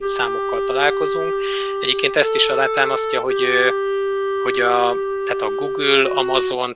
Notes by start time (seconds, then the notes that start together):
0.00 G4
2.20 A4
3.26 G4
6.00 F#4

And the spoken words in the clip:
számokkal találkozunk. Egyébként ezt is alátámasztja, hogy, hogy a, tehát a Google, Amazon,